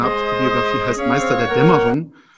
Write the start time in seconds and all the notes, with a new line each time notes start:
0.00 G#3 G#4 C5 D#5
0.96 C#4 C#5 F5
1.18 C4
1.46 A#3 A#4 F#5